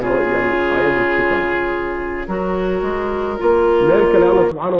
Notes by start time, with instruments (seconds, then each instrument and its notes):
0.00 bassoon C#3, clarinet F4, oboe G#4, flute C#5
2.27 bassoon F#3, clarinet F#4, oboe A#4
2.82 bassoon G#3
3.37 bassoon A#3, clarinet F4